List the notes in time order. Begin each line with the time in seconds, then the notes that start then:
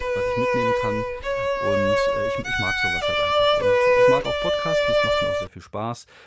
0.00 B4
1.23 C#5
2.44 F#5
3.01 D5
3.60 B4
4.24 D5